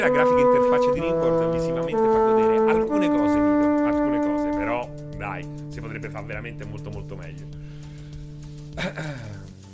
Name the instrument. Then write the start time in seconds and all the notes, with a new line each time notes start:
bassoon
0.00 B3
0.95 E3
1.90 A3
2.88 D4
4.77 D3